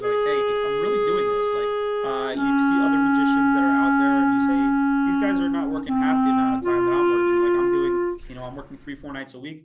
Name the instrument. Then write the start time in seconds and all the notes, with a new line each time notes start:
clarinet
0.00 G#4
2.33 C#4
5.84 C4
6.61 F4